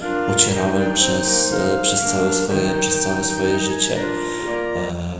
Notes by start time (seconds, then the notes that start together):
0.00 D4 F4 A#4 F5
0.53 D#4 G5
0.78 D4
0.98 C4 C5
1.26 A#3
1.50 G#3 F5
2.00 A#3 D4 A#4
2.48 D#3 D#4 G5
3.45 D#4
3.69 G#5
3.93 D4 F4 A#5
4.45 A#3 D5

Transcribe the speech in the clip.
ocierałem przez, e, przez, całe, swoje, przez całe swoje życie. E,